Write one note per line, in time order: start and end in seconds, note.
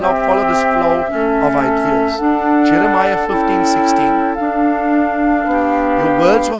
0.00 1.09 C4
0.00 1.07 C4
0.00 1.09 G4
0.00 2.17 E5
1.07 2.19 A3
1.07 2.16 C#4
1.07 5.50 A4
2.17 3.27 D4
2.17 3.28 D4
2.17 3.26 F#5
3.28 4.37 C#4
3.28 4.37 E4
3.28 4.35 G5
4.35 6.54 D4
4.35 5.45 D4
4.35 6.53 F5
5.45 6.54 B3
5.45 6.54 G4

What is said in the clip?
follow this flow of ideas. Jeremiah 15 16. Your words were